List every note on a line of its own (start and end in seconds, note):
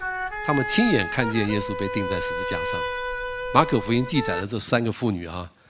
0.00 0.30 F#4
0.30 1.19 G#4
1.19 1.33 A#4
1.33 1.48 G#4
1.48 4.13 B4
4.13 4.43 A4